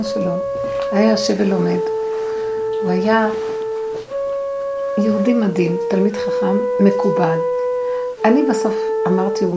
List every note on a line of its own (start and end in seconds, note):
0.00 1.36 C#5
1.37 4.08 A4
4.08 5.44 C#5
5.45 6.13 A#4
6.13 8.17 B4
8.18 9.54 A4